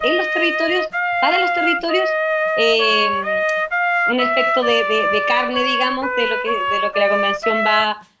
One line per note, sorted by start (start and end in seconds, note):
0.00 0.90 D#5
0.91 1.84 F5
1.88 2.78 D#5
2.78 3.23 C#5
3.23 3.69 D#5
3.70 4.16 F5
4.17 4.61 E5
4.61 5.53 D5
5.53 5.99 C#5
6.01 6.45 B4
6.45 6.91 C#5
6.93 7.40 D5
7.42 7.85 E5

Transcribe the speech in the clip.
en los territorios, para los territorios, eh, un efecto de, carne, digamos, de lo, que, de lo que la convención va